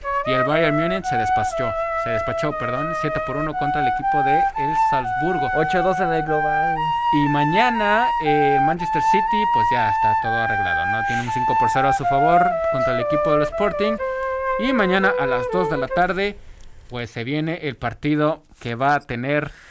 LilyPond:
\new Staff \with { instrumentName = "flute" } { \time 4/4 \tempo 4 = 120 cis''8 dis''8 e''4 fis''4 e''4~ | e''4 dis''2 fis''4 | g''4 a''4 fis''2~ | fis''8 g''4 ais''4 a''4 ais''8~ |
ais''8 g''4 a''4 ais''4 a''8~ | a''8 g''2 a''4 g''8 | f''4 e''4 d''4 e''8 d''8 | c''2 b'4 a'8 b'16 c''16 | }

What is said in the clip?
y el Bayern Múnich se despachó, se despachó, perdón, 7 por 1 contra el equipo de el Salzburgo. 8-2 en el global. Y mañana el Manchester City, pues ya está todo arreglado, ¿no? Tiene un 5 por 0 a su favor contra el equipo del Sporting y mañana a las 2 de la tarde, pues se viene el partido que va a tener